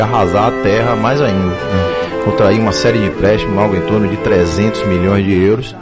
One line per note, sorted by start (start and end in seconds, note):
0.00 1.55 C4
0.00 1.07 C4
0.00 1.05 G4
0.00 1.06 E5
1.05 1.58 F#3
1.05 1.56 A4
1.05 2.09 D5
1.56 2.08 G#3
1.56 2.08 B3
1.56 2.08 B4
2.08 3.11 A3
2.08 2.61 C4
2.08 2.59 E4
2.08 3.14 C5
2.61 3.13 D4
2.61 3.11 F#4
3.11 4.18 E3
3.11 5.19 E4
3.11 4.15 G#4
3.11 4.14 B4
4.14 5.19 A3
4.14 5.19 A4
4.14 5.18 C5